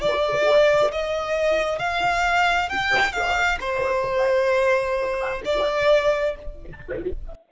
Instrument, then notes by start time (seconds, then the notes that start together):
violin
0.00 D5
0.91 D#5
1.78 F5
2.69 G5
3.12 F5
3.60 C5
5.44 D5